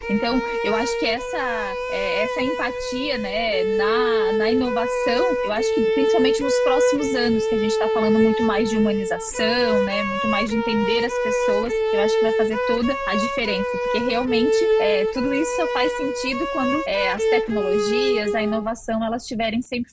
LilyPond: \new Staff \with { instrumentName = "violin" } { \time 4/4 \tempo 4 = 103 ais'2 b'2~ | b'2 a'2 | b'4. a'4. b'4 | a'1 |
b'4 cis''4 ais'4 b'4 | a'4. b'8 cis''4 b'4~ | b'8 a'4. b'2 | cis''4 b'8 a'8 gis'2 | }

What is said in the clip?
Então, eu acho que essa, é, essa empatia, né, na, na inovação, eu acho que principalmente nos próximos anos, que a gente está falando muito mais de humanização, né, muito mais de entender as pessoas, eu acho que vai fazer toda a diferença, porque realmente é, tudo isso só faz sentido quando é, as tecnologias, a inovação, elas estiverem sempre